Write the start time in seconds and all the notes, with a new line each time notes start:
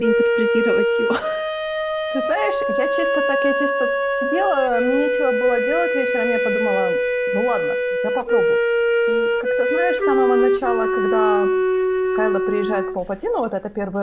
0.00 A#4
1.20 D#5
2.34 C#5
4.70 B4
8.26 A#4
9.43 B4
9.99 G4
10.62 F#4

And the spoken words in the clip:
реинтерпретировать его. Ты знаешь, я чисто так, я чисто сидела, мне нечего было делать вечером, я подумала, ну ладно, я попробую. И как-то, знаешь, с самого начала, когда Кайла приезжает к Палпатину, вот это первый